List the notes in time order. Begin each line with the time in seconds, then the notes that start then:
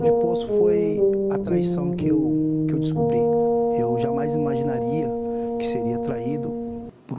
0.00 A#3
0.47 G#3
0.96 G3
1.49 F3
1.99 D#3
2.95 A#3